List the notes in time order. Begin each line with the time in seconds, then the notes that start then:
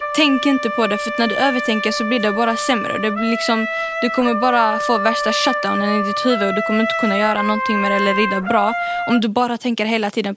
0.00 D5
3.15 E5
4.23 D5
6.29 E5
7.35 C5
8.45 F5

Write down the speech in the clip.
Tänk inte på det, för när du övertänker så blir det bara sämre. Det blir liksom, du kommer bara få värsta shutdownen i ditt huvud och du kommer inte kunna göra någonting med det eller rida bra om du bara tänker hela tiden